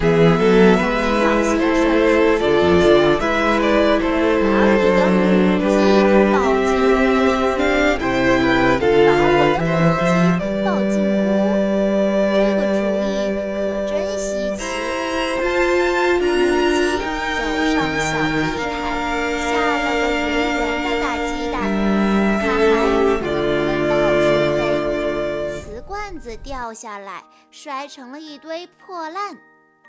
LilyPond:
<<
  \new Staff \with { instrumentName = "violin" } { \time 4/4 \tempo 4 = 75 e''2 c''4 d''4 | e''8 d''8 c''2 b'4 | e''4. f''8 g''4 f''4 | e''4 d''2.~ |
d''2~ d''16 ais''4 a''8.~ | a''16 ais''4 g''2 f''8.~ | f''2. e''4~ | e''4 d''2. | }
  \new Staff \with { instrumentName = "violin" } { \time 4/4 gis'8 a'8 b'4 a'2 | b'4 a'2 g'4~ | g'2 c''8 b'8 a'8 b'8 | c''4 b'2.~ |
b'2~ b'16 c''4.~ c''16~ | c''16 ais'2.~ ais'8.~ | ais'1 | a'8 g'8 f'2. | }
  \new Staff \with { instrumentName = "viola" } { \time 4/4 b4. e'4. f'4 | e'2 d'2 | c'4. d'8 e'4 f'4 | g'1~ |
g'2.~ g'16 f'8.~ | f'4~ f'16 dis'2 d'8.~ | d'1 | cis'4 a2. | }
  \new Staff \with { instrumentName = "cello" } { \time 4/4 e8 fis8 gis4 a4 d16 f,16 d8 | gis4 a8 g8 fis4 g4 | c'2 c4 d4 | e8 f8 g2.~ |
g2~ g16 e'4 f'8.~ | f'16 d'4 dis'4 dis4 ais8.~ | ais2. g4 | a4 d2. | }
>>